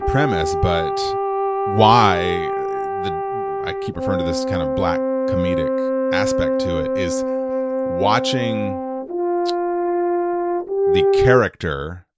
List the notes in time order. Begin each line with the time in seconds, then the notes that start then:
0.00 G4
3.94 C4
9.08 F4
10.67 G4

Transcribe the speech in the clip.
premise, but why the I keep referring to this kind of black comedic aspect to it is watching the character